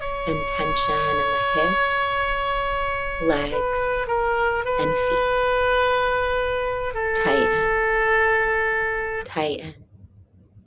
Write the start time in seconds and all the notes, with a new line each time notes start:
0.00 C#5
3.51 B4
4.07 A#4
4.64 B4
6.94 A4